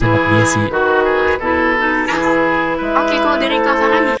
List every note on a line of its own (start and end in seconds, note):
0.00 0.69 E3
0.00 0.69 E4
0.00 0.69 G#4
0.00 2.80 B4
0.69 1.38 D#3
0.69 1.39 F#4
0.69 1.04 F#4
1.04 1.39 G#4
1.38 2.08 B2
1.38 1.76 E4
1.38 2.08 A4
1.77 2.08 D#4
2.08 2.79 E3
2.08 4.17 E4
2.08 2.77 G#4
2.77 3.50 G#3
2.77 3.47 B4
2.77 3.50 E5
3.48 4.17 A3
3.48 4.17 A4
3.48 4.17 C5